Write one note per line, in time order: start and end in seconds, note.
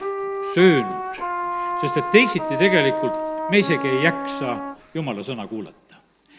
0.00 0.57 G4
0.57 1.17 F#4
1.19 2.37 F4
2.37 3.57 D#4
3.57 4.77 C#4